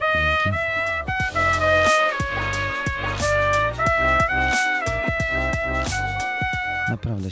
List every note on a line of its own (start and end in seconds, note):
0.00 0.51 D#5
0.51 1.05 E5
1.06 1.33 F#5
1.34 1.60 E5
1.60 2.11 D#5
2.11 3.19 C#5
3.20 3.74 D5
3.77 4.28 E5
4.28 4.81 F#5
4.81 5.88 E5
5.91 6.94 F#5